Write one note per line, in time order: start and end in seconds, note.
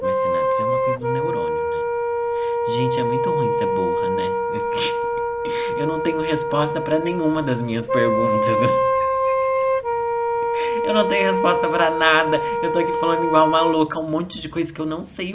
0.00 0.98 C5
1.00 7.87 A#4
7.87 9.82 C5
9.82 13.75 A#4